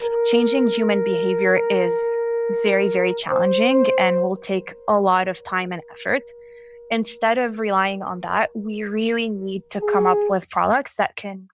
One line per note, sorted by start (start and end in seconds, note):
0.00 3.27 A#4
3.28 4.33 C5
4.33 9.78 A#4
9.78 10.32 G#4